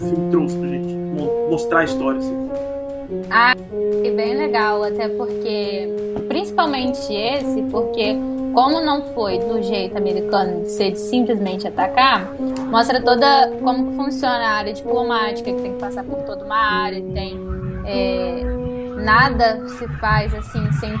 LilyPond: \new Staff \with { instrumentName = "tuba" } { \time 4/4 \tempo 4 = 97 f2 ais4 c'4 | cis'4 fis4 gis2~ | gis2. cis'4 | c'8 ais8 c'4 cis'4 ais4 |
gis2. cis'4 | c'4 ais4 c'4 cis'4 | ais4 b4 cis'4 fis4~ | fis4 b2. | }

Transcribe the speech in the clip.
filme trouxe pra gente mostrar a história? Assim? Ah, bem legal, até porque, principalmente esse, porque como não foi do jeito americano de ser de simplesmente atacar, mostra toda como que funciona a área diplomática, que tem que passar por toda uma área, tem é, nada se faz assim sem